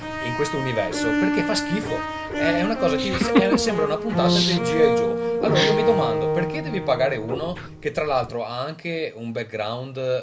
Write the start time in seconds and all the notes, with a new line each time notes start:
0.00 D#4
0.92 D4
1.86 D#4
2.33 D4
2.74 C4
3.21 A#3
3.66 G#3
4.12 F3
4.57 A#3
5.48 D#3